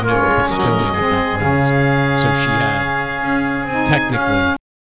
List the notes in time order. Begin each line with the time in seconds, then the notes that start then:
0.00 A#3 C#4 F4
0.07 C#5
0.25 G#3
0.49 F#3 A#4 D#5
0.92 G#3 C4 G#4
1.38 C#3 C#4 F5
3.21 C#4
3.64 C4 G#5
3.70 D#4
4.12 C#4 F5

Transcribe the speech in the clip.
no bestowing Mhm. of that rose. So she had technically